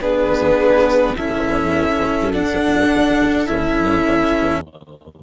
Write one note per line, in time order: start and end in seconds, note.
0.00 1.16 B3
0.00 1.15 D4
0.00 1.16 G#4
0.00 1.16 B4
1.16 2.33 C#4
1.16 2.32 E4
1.16 4.61 A4
1.16 2.31 E5
2.32 3.46 D4
2.32 3.48 D4
2.32 3.46 F#5
3.46 4.61 C#4
3.46 4.61 E4
3.46 4.61 E5